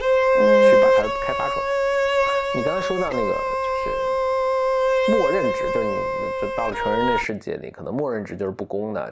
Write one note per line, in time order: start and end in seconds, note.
0.00 1.03 C5
1.03 3.10 C#5
3.12 6.71 C5
6.71 7.23 A#4